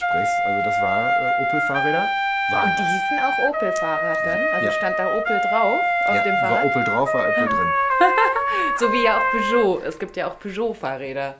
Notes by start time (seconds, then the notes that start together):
0.00 F5
1.74 G5
3.52 D#5
5.25 F5
7.05 D#5
7.46 C#5
7.89 C5
8.33 C#5
8.82 C5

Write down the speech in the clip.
sprichst. Also das war äh, Opel-Fahrräder. Waren Und die was. hießen auch Opel-Fahrrad dann? Also Ja. stand da Opel drauf auf ja, dem War Fahrrad? Opel drauf, war Opel drin. So wie ja auch Peugeot. Es gibt ja auch Peugeot-Fahrräder,